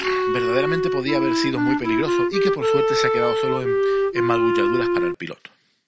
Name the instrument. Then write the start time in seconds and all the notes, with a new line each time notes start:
clarinet
0.00 F#4
1.04 E4
1.53 D4
1.82 E4
2.04 F4
2.30 G4
2.58 A4
3.61 G4
4.12 F4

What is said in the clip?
verdaderamente podía haber sido muy peligroso y que por suerte se ha quedado solo en, en magulladuras para el piloto.